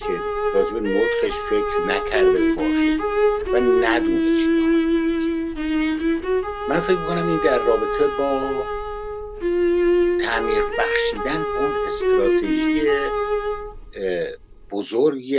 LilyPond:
\new Staff \with { instrumentName = "viola" } { \time 4/4 \tempo 4 = 140 gis'2 ais'4 gis'4~ | gis'4 fis'8 e'8 dis'4 gis'4 | fis'4 e'2.~ | e'4 dis'4 e'8 fis'8 gis'4~ |
gis'1~ | gis'2 f'2 | gis'4 ais'4 gis'2 | fis'8 f'8 dis'4 gis'2 | }